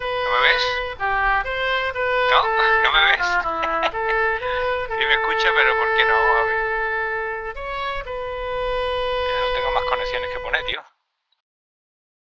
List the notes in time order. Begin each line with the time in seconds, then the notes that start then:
0.00 B4
0.99 G4
1.44 C5
1.94 B4
2.42 A4
2.92 G4
3.18 F4
3.43 E4
3.92 A4
4.41 B4
4.88 A4
7.55 C#5
8.05 B4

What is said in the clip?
¿No me ves? ¿No? ¿No me ves? sí me escucha, pero ¿por qué no? Vamos a ver. Ya no tengo más conexiones que poner, tío.